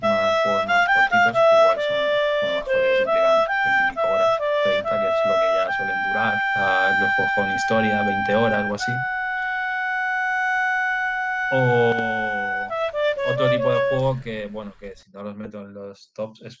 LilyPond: \new Staff \with { instrumentName = "clarinet" } { \time 4/4 \tempo 4 = 137 e''4. f''8 g''8 f''8 e''4 | d''2 c''4 e''4 | g''4 e''4 d''4 e''4~ | e''4 g''2.~ |
g''1 | fis''1~ | fis''1~ | fis''4 e''8 d''8 cis''8 d''8 cis''4 | }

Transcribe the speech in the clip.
Más juegos más cortitos, que igual son, bueno, más cortitos implican 20 y pico horas, 30, que es lo que ya suelen durar. Ah, los juegos con historia, 20 horas o así. O otro tipo de juego que, bueno, que si no los meto en los tops es